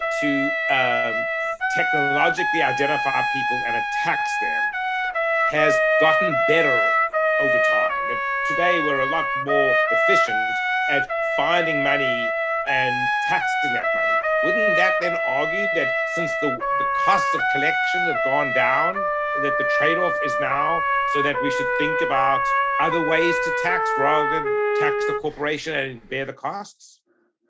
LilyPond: \new Staff \with { instrumentName = "trumpet" } { \time 4/4 \tempo 4 = 76 e''2 fis''4 gis''4~ | gis''2 fis''8 e''8 dis''4 | e''4 dis''4 cis''2 | dis''8 e''8 fis''4 e''2 |
gis''4 fis''8 e''8 dis''4 e''4~ | e''4 cis''4 fis''4 e''4 | d''2 cis''4 b'4 | cis''4 b'4 a'4 gis'4 | }